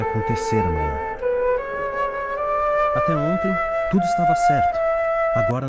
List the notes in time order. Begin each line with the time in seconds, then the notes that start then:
0.00 A4
1.20 B4
1.57 C#5
2.36 D5
3.15 E5
3.96 F5
4.72 E5